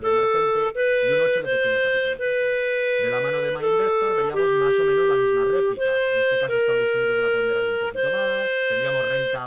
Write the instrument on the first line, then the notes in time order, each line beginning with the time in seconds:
clarinet
0.02 A4
0.74 B4
1.44 C5
2.19 B4
3.60 A4
4.33 G4
5.76 C5
6.48 A#4
7.94 C5